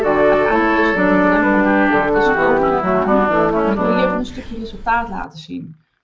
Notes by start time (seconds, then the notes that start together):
0.00 D3 F#4 A4 D5
0.47 A3 E4 C#5
0.94 F#3 D4 D5
1.42 G3 B4
1.64 G4
1.90 D3 A4
2.13 F#4
2.23 C4
2.33 E3 B3 G4
2.60 C#4 E4
2.70 B3
2.81 F#3 A3 F#4
3.05 G3 B3 D4
3.26 E3 A3 E4
3.50 A3 C#4
3.64 G3
3.74 B2 F#3 D4